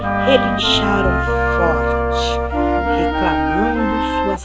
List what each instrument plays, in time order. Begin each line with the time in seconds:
0.00 bassoon G3, clarinet A#3, oboe G4, flute D#5
0.60 bassoon A3, clarinet C4, oboe F4
1.25 bassoon A#3, clarinet A#3, flute D5
2.49 bassoon D4, clarinet F4, oboe A#4, flute F5
2.83 bassoon A#3, clarinet D4
3.10 bassoon D#4, clarinet D#4, flute G5
3.74 bassoon C4, oboe C5, flute A5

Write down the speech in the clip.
relincharam forte, reclamando suas